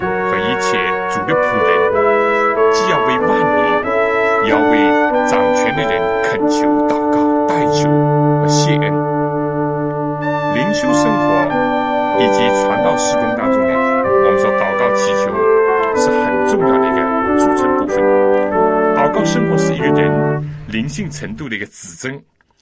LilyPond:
<<
  \new Staff \with { instrumentName = "trumpet" } { \time 4/4 \tempo 4 = 94 cis''2 d''4 e''4 | cis''4 d''4 e''4 fis''4 | g''2 fis''2~ | fis''1 |
a''2 g''2~ | g''4 e''4 d''2 | c''4 b'4 a'2 | g'4 a'4 g'4 fis'4 | }
  \new Staff \with { instrumentName = "horn" } { \time 4/4 ais'2 b'2 | a'4. gis'8 a'2 | b'4 a'2.~ | a'1 |
d''2. b'4 | d''4 c''2 b'4 | a'4. g'4 fis'16 e'16 fis'4 | d'2~ d'8 cis'8 d'4 | }
  \new Staff \with { instrumentName = "trombone" } { \time 4/4 fis'2. e'4~ | e'4 d'4 e'4 d'4~ | d'4 e'4 d'2~ | d'1~ |
d'4 f'4 d'2~ | d'4 e'8 f'8 g'2~ | g'8 fis'16 e'16 d'4 e'4 d'8 c'8 | b4 a4 g4 a4 | }
  \new Staff \with { instrumentName = "tuba" } { \time 4/4 fis2 b8 a8 gis4 | a4 b4 cis'4 d'4 | b4 cis'4 d'2 | d1~ |
d4 d'4 b4 g4 | b4 c'4 g2 | a4 b4 c'4 d'4 | g4 fis4 e4 d4 | }
>>